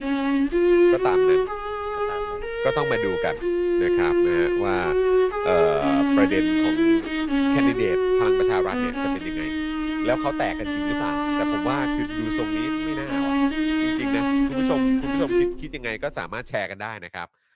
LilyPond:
\new Staff \with { instrumentName = "viola" } { \time 4/4 \tempo 4 = 124 cis'4 f'4 fis'4 gis'4~ | gis'4 ais'2 f'4~ | f'2 fis'4 gis'4 | cis'4 dis'4 e'8 dis'8 cis'4 |
fis'2 b8 cis'8 dis'4~ | dis'2 d'2~ | d'4 dis'2 cis'4 | dis'4 cis'4 c'4 cis'8 f'8 | }